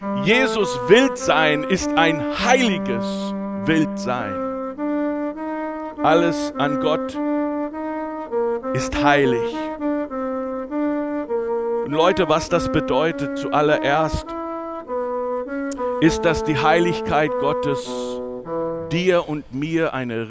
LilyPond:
\new Staff \with { instrumentName = "bassoon" } { \time 4/4 \tempo 4 = 101 g8 a8 b4 c'4 d'4 | g2. c'4 | d'4 dis'4 d'4 c'4 | d'4 dis'4 ais8 c'8 d'8 ais8 |
dis'8 d'8 c'4 d'4 ais4 | dis'4 c'4 cis'4 dis'4 | e'4 b4 cis'8 b8 a4~ | a4 b4 b,4 e4 | }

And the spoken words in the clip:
Jesus Wildsein ist ein heiliges Wildsein. Alles an Gott ist heilig. Und Leute, was das bedeutet zuallererst, ist, dass die Heiligkeit Gottes dir und mir eine